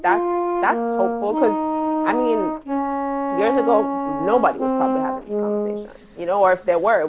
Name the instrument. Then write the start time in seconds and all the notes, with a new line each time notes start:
saxophone
0.00 F4
0.65 A#3
1.28 D#4
2.62 C#4
4.55 C4
5.22 G#3